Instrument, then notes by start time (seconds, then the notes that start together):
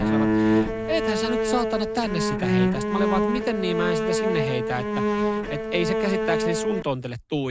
cello
0.00 A2
0.66 A3
2.05 G#3
2.40 F#3
2.73 G#3
3.40 A3
4.75 G#3
5.46 A3